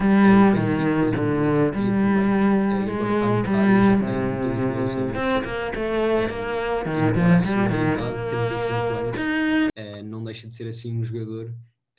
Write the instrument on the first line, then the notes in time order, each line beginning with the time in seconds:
cello
0.00 G3
0.55 D#3
1.16 D3
1.74 G3
2.87 G#3
3.46 G3
4.00 C3
5.14 C4
5.44 A#3
5.75 A3
6.29 A#3
6.85 D#3
7.15 F3
7.44 G3
7.70 D#3
7.98 A#3
9.16 D#4